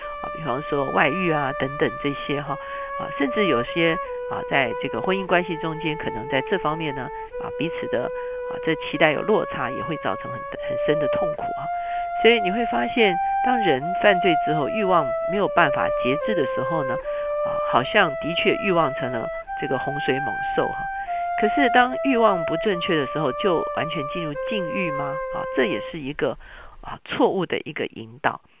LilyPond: \new Staff \with { instrumentName = "flute" } { \time 4/4 \tempo 4 = 74 d''2. cis''4 | d''8 cis''8 b'4. a'4.~ | a'4 b'2 cis''4~ | cis''4 d''4 f''2 |
g''4 f''4 e''4 d''4 | c''4 d''4 e''2 | g''2 f''4 e''4 | d''2 c''2 | }